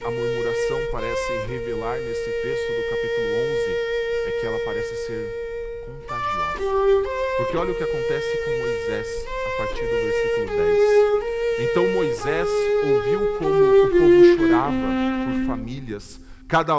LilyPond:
\new Staff \with { instrumentName = "viola" } { \time 4/4 \tempo 4 = 123 ais'2 c''4 ais'4~ | ais'1~ | ais'1~ | ais'8 d''4 g'4 c''4 ais'8~ |
ais'2. c''4 | ais'4. gis'4. ais'4~ | ais'4 gis'2~ gis'8 g'8~ | g'8 f'4 e'8 c'2 | }